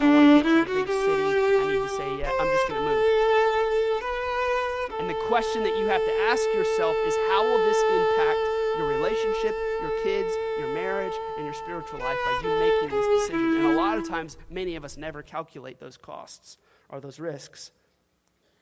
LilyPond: \new Staff \with { instrumentName = "violin" } { \time 4/4 \tempo 4 = 135 d'4 e'8 fis'8 g'2~ | g'4 c''4 a'2~ | a'4 b'2 a'4~ | a'1~ |
a'1~ | a'1~ | a'2. b'4 | a'4 gis'4 e'2 | }